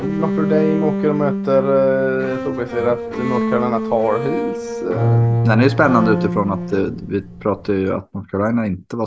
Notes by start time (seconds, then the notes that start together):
0.00 G3
2.26 C4
2.67 A#3
3.13 A3
4.03 A#3
4.93 A#2
5.83 F3